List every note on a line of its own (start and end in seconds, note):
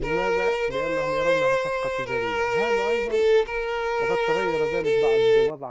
0.02 0.70 A#4
0.70 2.06 C5
2.06 3.09 A#4
3.11 3.45 A4
3.46 4.83 A#4
4.83 5.50 A4